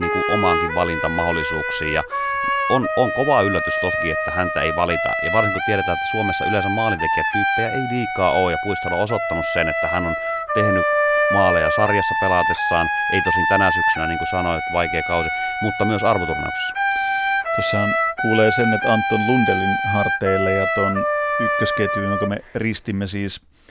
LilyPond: \new Staff \with { instrumentName = "trumpet" } { \time 4/4 \tempo 4 = 86 gis'4 b'2 cis''4 | dis''2. e''4 | g''2 a''8 g''8 fis''4~ | fis''4 e''2 d''4~ |
d''4 a''4 gis''4 a''4 | fis''1 | g''4 e''4 fis''4 g''4~ | g''4 e''4 d''2 | }